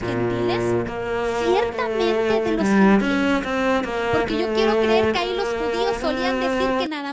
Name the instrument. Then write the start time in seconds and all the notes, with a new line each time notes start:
cello
0.00 A#2
0.86 A#3
1.72 A3
2.59 G3
3.00 C#4
3.44 C4
3.84 A#3
4.29 A3
5.15 A#3
6.00 C4